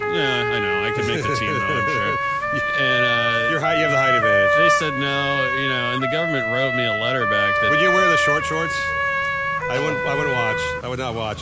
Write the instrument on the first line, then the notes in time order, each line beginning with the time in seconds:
trumpet
0.00 G#4
1.21 C#5
2.40 D5
3.62 E5
4.22 D5
4.79 C#5
6.00 E5
7.20 D5
8.39 C#5
9.61 B4